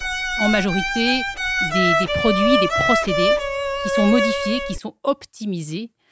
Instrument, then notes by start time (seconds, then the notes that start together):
violin
0.00 F#5
0.67 G5
1.36 F#5
1.70 E5
2.07 D5
2.70 E5
3.08 D5
3.38 C#5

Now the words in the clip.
en majorité des, produits, des procédés qui sont modifiés, qui sont optimisés